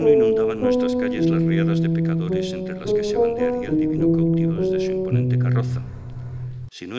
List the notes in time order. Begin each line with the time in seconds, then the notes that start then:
0.00 A3
0.60 B3
1.16 E3
2.27 F#3
2.86 G#3
3.14 A#3
3.38 B3
3.67 D#3
3.98 E3
4.56 F#3
5.10 B2